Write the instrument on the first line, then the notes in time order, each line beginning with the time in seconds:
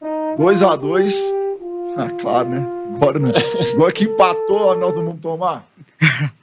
horn
0.01 D#4
0.37 F4
0.80 G4
1.60 F4
3.17 A#4
3.94 A4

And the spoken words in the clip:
2 a 2 Ah, claro, né? Agora não. Agora que empatou, nós não vamos tomar.